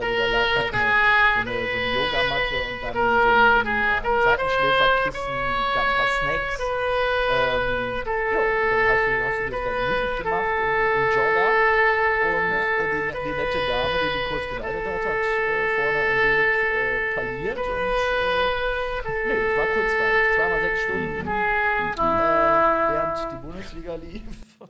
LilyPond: \new Staff \with { instrumentName = "oboe" } { \time 4/4 \tempo 4 = 82 ais'4 gis'4 b'2 | ais'4 gis'8 ais'8 c''4 cis''4~ | cis''4 b'2 a'4~ | a'4 b'4 a'2~ |
a'2 b'2 | a'1 | b'2 a'2~ | a'4 gis'4 e'2 | }